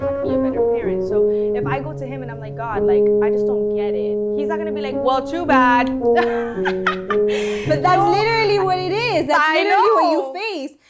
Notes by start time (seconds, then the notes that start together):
0.00 C#4
0.27 C4
0.55 A#3
0.83 F#3
1.09 G#3
1.61 C#3
2.74 G#3
4.91 C#4
5.48 C4
6.00 A#3
6.54 F#3
7.08 G#3
7.65 C#3